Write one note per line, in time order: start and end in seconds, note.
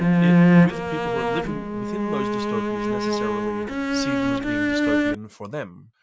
0.00 0.69 F3
0.69 1.43 A#3
1.45 3.67 G#3
3.68 4.42 C#4
4.43 5.14 D4